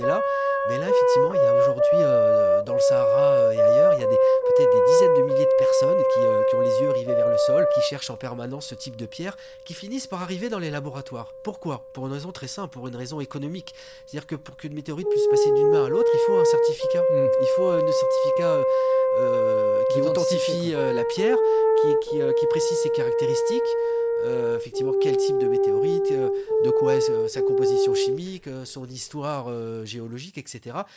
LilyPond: \new Staff \with { instrumentName = "horn" } { \time 4/4 \tempo 4 = 68 cis''4 b'8 cis''8 d''4 cis''4 | d''8 c''8 b'4 c''2 | d''4 c''2.~ | c''1~ |
c''4 gis'4 ais'4 c''4~ | c''2.~ c''8 ais'8 | a'4 ais'2. | g'2 a'4 g'4 | }